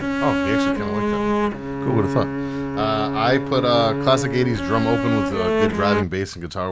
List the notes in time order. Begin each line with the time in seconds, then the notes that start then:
0.00 C#4
0.75 G#3
1.52 C#3
4.57 C#4
5.32 A3
5.71 G#3